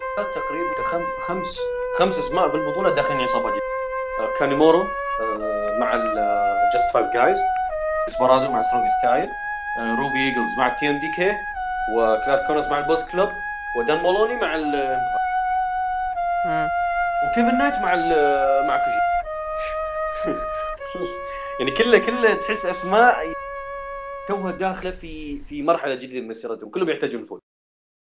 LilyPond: \new Staff \with { instrumentName = "flute" } { \time 4/4 \tempo 4 = 78 c''2 b'4 c''4~ | c''2 cis''4 dis''4 | f''4 fis''4 dis''8 e''8 fis''4 | gis''2. fis''4~ |
fis''4 gis''2 fis''4~ | fis''4 f''2 fis''4 | f''4 dis''2 cis''4~ | cis''1 | }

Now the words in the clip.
تقريبا خم- خمس خمس أسماء في البطولة داخلين عصابة جديده آه كانيمورو مع ال Just Five Guys ديسبرادو مع Strong Style روبي ايجلز مع ال TMDK وكلارك كونرز مع ال Bullet Club ودان مولوني مع ال Empire. وكيفن نايت مع مع كوجي يعني كله كله تحس أسماء توها داخلة في في مرحلة جديدة من مسيرتهم كلهم يحتاجون الفوز